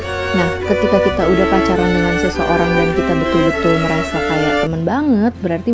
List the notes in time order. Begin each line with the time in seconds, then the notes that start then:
0.00 A#3 F#4 C#5 F#5
0.61 B3 B4 D5
1.19 C#4 E4 A4 E5
1.75 D4 F#5
2.33 B3 G4 G5
2.93 C4 E5
3.23 E4 C5
3.51 C#4 A4 E5
3.79 A#4
4.10 D4 A4 F5
4.40 D5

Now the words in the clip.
Nah, ketika kita udah pacaran dengan seseorang dan kita betul-betul merasa kayak teman banget, berarti